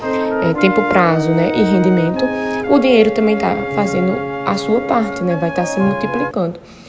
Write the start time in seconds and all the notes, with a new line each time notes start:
0.00 C4 D#4 A4 C5
0.30 A#4
0.53 D4 F4 A#4 F5
1.06 D#4 F#5
2.12 C4 G#4 G#5
2.63 C#4 F5
3.71 C#3
4.76 C#4
5.28 C#5 G#5
5.54 D#4
5.79 C#3 F4
6.06 B4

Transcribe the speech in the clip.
é, tempo prazo, né? E rendimento. O dinheiro também está fazendo a sua parte, né? Vai estar tá se multiplicando.